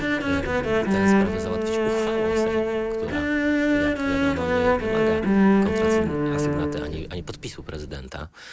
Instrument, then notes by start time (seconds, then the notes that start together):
cello
0.00 D4
0.21 C#4
0.45 B3
0.64 A3
0.85 G3
1.26 A3
3.11 D4
3.96 C#4
4.37 B3
4.80 A3
5.25 G3
5.66 A3
6.06 D3